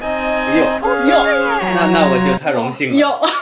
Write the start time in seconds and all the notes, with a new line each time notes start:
0.00 C4 D#4 D#5 G#5
0.80 C#4 G#4 C#5 F5
1.60 F#3 F#4 A#5
2.02 F4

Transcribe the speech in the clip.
有哦，真的耶！那那我就太荣幸了，有